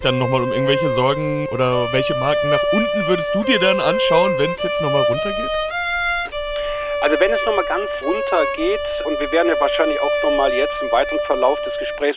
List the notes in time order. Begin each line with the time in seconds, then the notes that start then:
0.01 C5
1.71 D5
3.43 C5
4.57 D5
5.13 D#5
5.70 F5
6.31 D5
8.02 C#5
8.57 D5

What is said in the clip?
dann nochmal um irgendwelche Sorgen oder welche Marken nach unten würdest du dir dann anschauen, wenn es jetzt nochmal runtergeht? Also wenn es nochmal ganz runter geht, und wir werden ja wahrscheinlich auch nochmal jetzt im weiteren Verlauf des Gesprächs